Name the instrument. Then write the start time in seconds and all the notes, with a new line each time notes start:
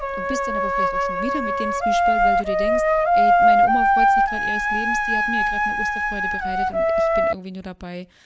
flute
0.00 C#5
1.81 F5
2.44 D#5
3.05 F5
3.66 G5
4.26 G#5
6.40 F#5
6.72 E5